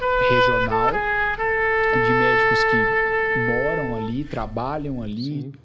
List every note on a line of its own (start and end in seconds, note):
0.00 0.69 B4
0.70 0.92 A4
0.92 1.37 G#4
1.37 4.12 A4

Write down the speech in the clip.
regional de médicos que moram ali, trabalham ali, Sim.